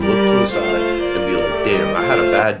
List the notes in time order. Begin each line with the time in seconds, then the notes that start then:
0.00 G3 G4 A#4 D5
0.47 A3 F4 C5 F5
0.98 A#3 D5
1.23 A#4
1.48 A3 G4
1.71 G3 D#5
1.95 A3 F4 C5 F5